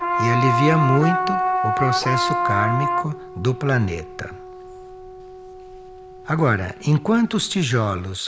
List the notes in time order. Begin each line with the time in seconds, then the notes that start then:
0.00 F4
1.00 F#4
2.04 F4
3.05 F#4